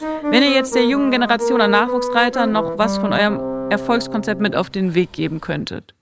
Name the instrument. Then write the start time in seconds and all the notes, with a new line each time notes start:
bassoon
0.00 D#4
0.22 D4
0.44 C4
0.71 A#3
0.91 G#3
1.37 A#3
1.83 B3
2.32 C4
2.51 E3
2.80 G3
3.25 C3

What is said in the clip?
Wenn ihr jetzt der jungen Generation an Nachwuchsreitern noch was von eurem Erfolgskonzept mit auf den Weg geben könntet,